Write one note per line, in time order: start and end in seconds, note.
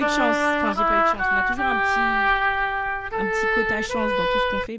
0.00 0.75 D4
0.75 1.14 E4
1.18 1.56 F#4
1.56 3.11 G4
3.11 3.89 A4
3.89 4.66 B4